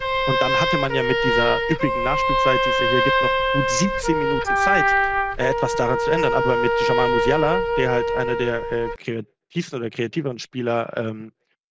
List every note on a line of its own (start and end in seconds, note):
0.00 0.89 C5
0.89 1.78 A#4
1.79 4.03 C5
4.03 4.45 A#4
4.45 5.34 G4
5.39 8.96 A#4